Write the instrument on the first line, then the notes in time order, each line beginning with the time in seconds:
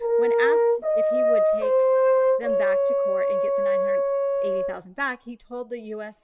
horn
0.00 A#4
0.82 D#5
1.61 C5
2.42 C#5